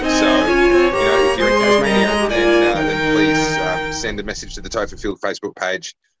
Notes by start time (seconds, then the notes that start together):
0.00 C4 D#4 D#5 G#5
0.46 C#4 F4 C#5
0.72 C4
0.91 A#3 G4 A#5
1.36 G#3 G#4 C5 C6
1.59 D5
1.83 G3 A#4 D#5 A#5
2.07 G#3 G#4
2.20 G4
2.29 A#3 F4 D5 G#5
2.73 D#3 D#4 A#4 G5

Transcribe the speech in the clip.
So, wow. you know, if you're in Tasmania, then uh, then please uh, send a message to the Topher Field Facebook page